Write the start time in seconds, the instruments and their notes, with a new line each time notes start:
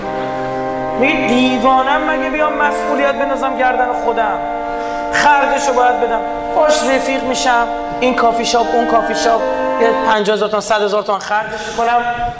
0.00 cello C3, trombone D#4, flute G4 C5
1.58 cello C4
2.34 cello A3, flute C5 F5
3.12 cello A#3, trombone D4, flute A#4
8.59 cello D#4, trombone D#4, flute G5
8.98 cello D4
9.34 cello C4, flute C5 A5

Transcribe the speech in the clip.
میگه دیوانم مگه بیام مسئولیت بندازم گردن خودم؟ خرجشو باید بدم. باش رفیق میشم. این کافی شاپ اون کافی شاپ. یه 50 هزار تومان 100 هزار تومان خرجش کنم